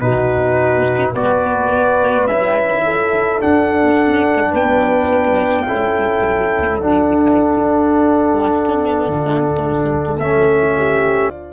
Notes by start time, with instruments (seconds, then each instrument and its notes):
0.00 tuba B2, trombone D#4, horn F#4, trumpet B4
1.12 tuba B3, trombone F#4, horn B4, trumpet D5
2.26 tuba C#4, trombone E4, trumpet E5
2.83 horn A4
3.40 trombone D4, tuba D4, trumpet F#5
4.50 tuba B3, horn B4, trumpet G5
5.67 tuba C#4, trombone E4, horn A4
6.80 trombone D4, tuba D4, trumpet F#5
9.06 tuba D3
10.19 tuba A3, trombone C#4, trumpet E5
10.77 horn G4